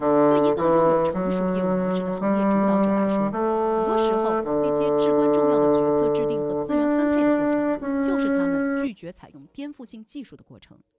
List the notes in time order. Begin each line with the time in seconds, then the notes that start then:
0.00 D3
0.57 E3
1.13 F#3
2.20 G3
3.32 A3
4.43 D3
6.67 D4
7.80 C#4